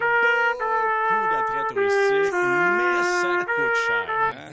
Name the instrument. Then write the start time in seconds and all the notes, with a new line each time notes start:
trumpet
0.00 A#4
0.60 A4
1.75 G4
2.32 F4
3.47 A#4
4.07 A4